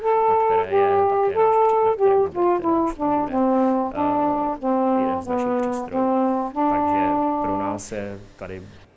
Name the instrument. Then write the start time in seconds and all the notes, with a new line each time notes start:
saxophone
0.00 A4
0.67 G4
1.32 A4
1.96 G4
2.32 F4
2.59 E4
2.96 D4
3.28 C4
3.92 D4
4.58 C4
5.23 B3
5.89 C4
6.52 D4